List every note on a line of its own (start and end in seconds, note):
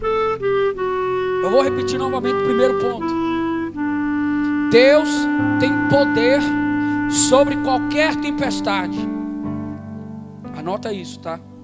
0.01 0.38 A4
0.39 0.74 G4
0.74 2.20 F#4
2.20 2.95 G4
2.97 3.71 E4
3.72 9.78 D4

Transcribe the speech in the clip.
Eu vou repetir novamente o primeiro ponto. Deus tem poder sobre qualquer tempestade. Anota isso, tá?